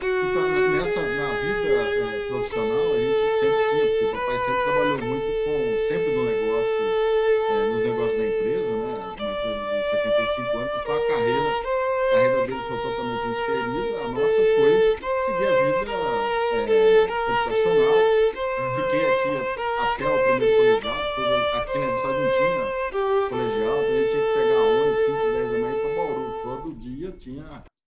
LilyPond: \new Staff \with { instrumentName = "violin" } { \time 4/4 \tempo 4 = 72 fis'4 gis'2 a'4~ | a'4 b'4 a'2~ | a'2. d''4~ | d''4 ais'4 c''4 ais'4~ |
ais'4 a'4 c''4 ais'4 | a'8 ais'8 a'4 c''4. ais'8 | c''8 a'8 d''4 c''4. g'8 | a'1 | }